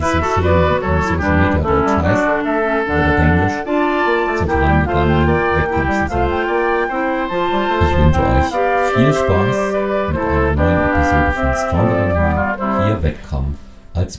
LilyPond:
<<
  \new Staff \with { instrumentName = "flute" } { \time 4/4 \tempo 4 = 148 e''4 d''4 cis''4 b'4 | a'4 d''4 e''4 fis''4~ | fis''4 a''2 g''4 | f''8 g''2~ g''8 f''8 g''8~ |
g''2 a''2 | g''4 f''4 e''4 d''4~ | d''4 c''4 d''4 f''4 | e''4 d''2 c''4 | }
  \new Staff \with { instrumentName = "oboe" } { \time 4/4 b'8 a'8 b'4 a'4 g'4 | e'4 fis'4 a'2~ | a'4 d''2 g'4 | c''4 d''4 g'4 c''4 |
d''4 c''2.~ | c''4 d''4. c''4. | b'4 a'4 g'2~ | g'4 a'4 g'8 f'8 e'4 | }
  \new Staff \with { instrumentName = "clarinet" } { \time 4/4 e'8 fis'2 e'8 d'4 | cis'4 d'4. cis'8 d'4~ | d'4 f'2 e'4 | f'2 e'4 f'4~ |
f'4 e'4 f'2 | e'4 g'2.~ | g'4 e'4 d'2 | c'2 b4 g4 | }
  \new Staff \with { instrumentName = "bassoon" } { \time 4/4 e'4 b4 fis4 g4 | a8 g8 fis8 d8 a4 d4~ | d4 d'4 ais8 a8 ais8 g8 | a4 ais4. g8 a4 |
ais4 c'4 f8 g8 a8 f8 | c'4 b4 c'4 g4~ | g4 a4 b2 | c'4 f4 g4 c4 | }
>>